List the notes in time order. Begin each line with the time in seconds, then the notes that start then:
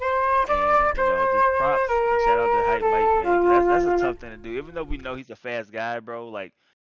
0.00 C5
0.47 D5
0.96 C5
1.88 A#4
2.80 A4
3.24 F4